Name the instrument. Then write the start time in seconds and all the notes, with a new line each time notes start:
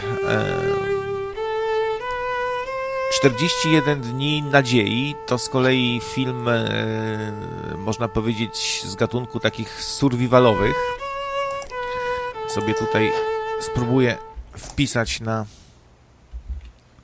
violin
0.00 G4
1.35 A4
1.99 B4
2.66 C5
3.32 B4
3.98 A4
10.31 B4
10.98 C#5
11.70 B4
12.33 A4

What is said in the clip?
Um... 41 dni nadziei to z kolei film, e, można powiedzieć, z gatunku takich survivalowych. Sobie tutaj spróbuję wpisać na